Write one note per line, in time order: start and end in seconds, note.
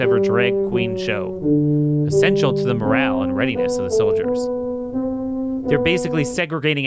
0.01 0.71 G3
0.71 1.41 F#3
1.41 2.10 D3
2.10 2.81 G3
2.83 3.54 C4
3.55 3.90 B3
3.90 4.23 A3
4.23 4.93 B3
4.93 5.63 C4
5.65 6.36 B3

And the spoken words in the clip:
ever drag queen show, essential to the morale and readiness of the soldiers. They're basically segregating